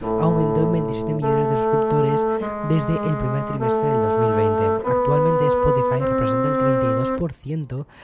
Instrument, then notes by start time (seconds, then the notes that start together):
bassoon
0.01 A2
1.21 A3
2.39 G#3
3.59 A3
4.83 B3
5.99 C4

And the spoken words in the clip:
aumentó en 27 millones de suscriptores desde el primer trimestre del 2020. Actualmente Spotify representa el 32%